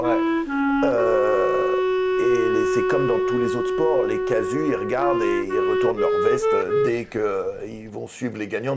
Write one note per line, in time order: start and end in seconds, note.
0.00 0.45 E4
0.45 0.93 C#4
0.94 4.98 F#4
4.98 5.45 F4
5.46 5.94 F#4
5.94 6.39 G#4
6.39 6.63 A4
6.66 6.90 G#4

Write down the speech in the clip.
Ouais. Euh, et les- c'est comme dans tous les autres sports, les casus, ils regardent et ils retournent leur veste euh, dès qu'ils vont suivre les gagnants.